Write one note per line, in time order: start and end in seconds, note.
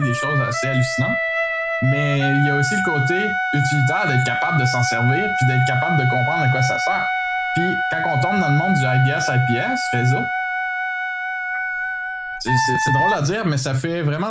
0.00 0.53 D5
0.53 2.18 E5
2.19 12.43 F#5
12.46 13.19 A5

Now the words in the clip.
des choses assez hallucinantes. Mais il y a aussi le côté utilitaire d'être capable de s'en servir puis d'être capable de comprendre à quoi ça sert. Puis quand on tombe dans le monde du IDS, IPS, réseau, c'est drôle à dire, mais ça fait vraiment